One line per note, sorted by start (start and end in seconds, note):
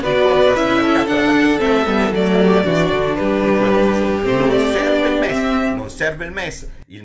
0.00 0.53 B3
0.00 0.55 F#4
0.00 0.80 B4
0.00 0.55 D5
0.55 1.06 C#4
0.55 1.07 E4
0.55 1.06 E5
0.80 2.38 A4
1.06 1.59 D4
1.06 1.58 D4
1.06 1.59 F#5
1.58 1.86 A3
1.58 1.84 C4
1.58 2.13 E5
1.86 2.10 G3
1.86 2.12 B3
2.10 2.62 F#3
2.10 2.64 A3
2.10 3.15 D5
2.39 2.64 G4
2.64 2.91 E3
2.64 4.22 D4
2.64 3.17 F#4
2.92 3.18 D3
3.15 4.24 G3
3.15 5.81 G4
3.15 4.20 B4
4.22 4.74 A3
4.22 4.75 C4
4.22 4.50 C5
4.50 5.28 D5
4.74 5.27 B3
4.74 5.29 D4
5.28 5.82 C4
5.28 5.81 E5